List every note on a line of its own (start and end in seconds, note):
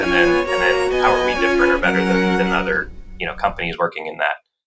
0.00 0.23 C#4
0.00 0.45 F4
0.00 0.90 C#5
0.00 0.46 G#5
0.23 0.45 B3
0.45 0.90 A#3
0.45 1.36 F#4
0.45 0.91 A#5
0.90 1.36 B3
0.90 1.34 D#5
0.90 1.82 G#5
1.34 1.81 C#4
1.34 1.80 F4
1.34 1.56 C#5
1.58 1.81 B4
1.80 2.74 F#3
1.80 2.71 C#4
1.80 2.75 A#4
1.80 2.73 F#5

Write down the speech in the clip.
And then and then how are we different or better than than other you know companies working in that